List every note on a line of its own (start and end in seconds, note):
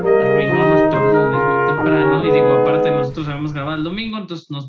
0.00 0.46 G3
0.00 0.43 A#3
0.00 0.26 A#4
0.00 0.92 D#5
0.26 0.47 G#4
0.48 0.70 F3
0.48 1.32 D#4
0.48 0.89 G4
0.70 0.92 D#3
0.89 1.33 G#3
0.89 1.76 G#4
0.89 1.13 C5
1.13 2.22 A#4
1.32 1.76 C#3
1.32 1.76 F4
1.78 2.18 D#3
1.78 2.02 D#4
1.78 2.22 G4
2.02 2.23 C#4
2.18 3.05 G#3
2.18 3.10 B3
2.18 3.09 D#4
2.18 3.09 G#4